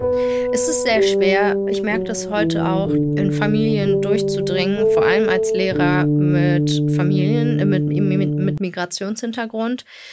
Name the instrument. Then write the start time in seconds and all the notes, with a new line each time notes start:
tuba
0.00 B3
0.94 G3
1.90 F#3
2.36 E3
2.85 D3
3.82 G3
4.75 A3
5.71 D3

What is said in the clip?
Es ist sehr schwer. Ich merke das heute auch, in Familien durchzudringen, vor allem als Lehrer mit Familien, äh, mit, mit, mit Migrationshintergrund,